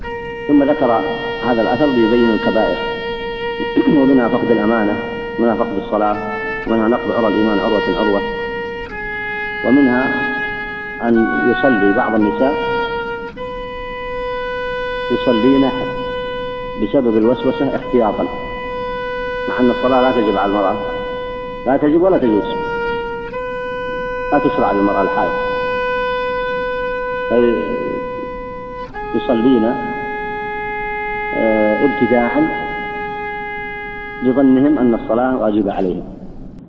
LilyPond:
\new Staff \with { instrumentName = "oboe" } { \time 4/4 \tempo 4 = 54 ais'1~ | ais'4. a'8 ais'2 | gis'2 fis'4 ais'4 | b'2.~ b'8 ais'8 |
b'1 | ais'4 b'2.~ | b'2 gis'2~ | gis'1 | }